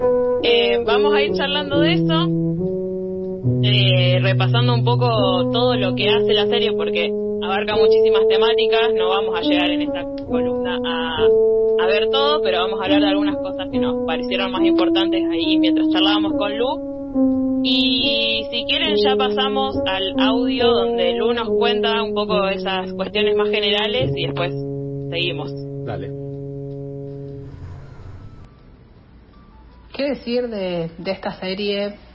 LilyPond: \new Staff \with { instrumentName = "tuba" } { \time 4/4 \tempo 4 = 70 b8 ais8 gis8 fis8 e4 fis4 | b,2 b4 gis4~ | gis4 a2 d'8 cis'8 | b4 a2 d'8 cis'8 |
b4 e'4 dis'4 cis'4 | c'4 cis'4 gis4 cis'8 c'8 | ais4 gis4 fis4 gis4 | cis1 | }